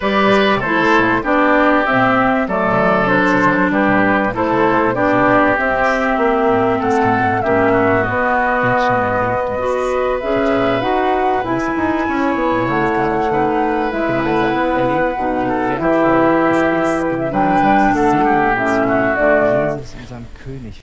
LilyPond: <<
  \new Staff \with { instrumentName = "flute" } { \time 4/4 \tempo 4 = 97 d''4 c''4 d''4 e''4 | d''4 c''4 b'4 c''4 | d''4 e''2 fis''4 | e''4 dis''2.~ |
dis''8 e''4 fis''4 gis''4.~ | gis''8 fis''2 e''8 fis''4~ | fis''4. e''2 b'16 e''16 | g''4 fis''4 e''4 d''4 | }
  \new Staff \with { instrumentName = "oboe" } { \time 4/4 b'4 a'4 g'2 | a'2 g'4 a'4 | g'2. a'4 | g'8 fis'2. b'8~ |
b'2.~ b'8 cis''8~ | cis''4. b'2~ b'8~ | b'4 a'8 g'2~ g'8 | b'4 a'8 g'4 fis'4. | }
  \new Staff \with { instrumentName = "clarinet" } { \time 4/4 g'4 e'4 d'4 c'4 | a4 d'2 e'4 | d'4 c'2. | cis'4 b2~ b8 fis'8~ |
fis'8 gis'4 fis'4 e'4.~ | e'4. dis'4 e'4.~ | e'8 dis'4 e'2~ e'8 | d'2 cis'4 a4 | }
  \new Staff \with { instrumentName = "bassoon" } { \time 4/4 g4 a4 b4 c'4 | fis2 g4 a4 | b4 c'4 ais4 a4 | ais4 b2.~ |
b8 cis'4 dis'4 e'8 dis'8 cis'8 | b8 a2 gis8 a8 b8~ | b8 b,4 e2~ e8 | fis8 g8 a4 a,4 d4 | }
>>